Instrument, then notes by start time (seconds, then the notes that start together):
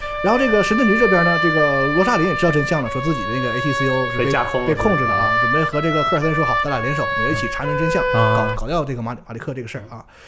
oboe
0.00 D5
2.84 C#5
4.76 D5
5.71 E5
6.20 D5
6.67 C#5
7.62 B4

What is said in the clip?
然后这个神盾局这边呢，这个罗莎琳也知道真相了，说自己的那个 ATCO 是被架空了被控制的啊啊，准备和这个科尔森说好，咱俩联手，我们要一起查明真相，啊搞搞掉这个马里马利克这个事儿啊。